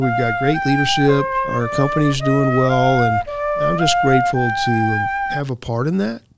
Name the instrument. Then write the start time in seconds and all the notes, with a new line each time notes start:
flute
0.00 F5
0.53 G5
1.08 C5
1.60 D5
2.19 D#5
2.69 F5
3.26 D5
3.78 F5
4.33 G5